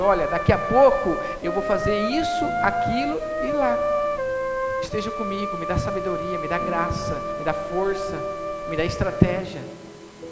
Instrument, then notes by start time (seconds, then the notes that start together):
flute
0.00 D5
1.41 D#5
2.10 F5
3.17 D#5
3.47 D5
4.17 C5
4.89 D5